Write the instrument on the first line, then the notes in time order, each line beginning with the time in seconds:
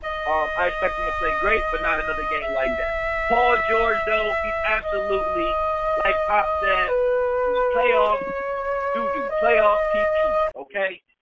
flute
0.02 D#5
2.41 E5
4.82 D#5
6.87 B4
8.10 C#5
9.29 D#5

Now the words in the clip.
Um, I expect him to play great, but not another game like that. Paul George, though, he's absolutely, like Pop said, playoff doo-doo, playoff PP, okay?